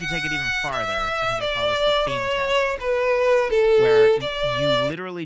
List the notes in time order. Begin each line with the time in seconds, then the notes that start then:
0.00 F#5
0.72 E5
1.40 D5
2.07 C#5
2.80 B4
3.50 A4
4.21 D5